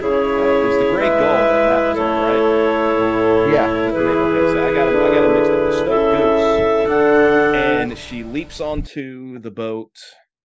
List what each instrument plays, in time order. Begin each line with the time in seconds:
0.00 bassoon C#3, cello E4, clarinet G#4 C#5
0.97 bassoon G#3, clarinet B4 E5
1.94 bassoon A3, clarinet A4 C#5
2.95 bassoon A2
3.92 bassoon E3, clarinet G#4 B4
4.90 bassoon D3
5.87 bassoon C#3, clarinet A4 E5
6.86 bassoon D3, cello D4, clarinet F#5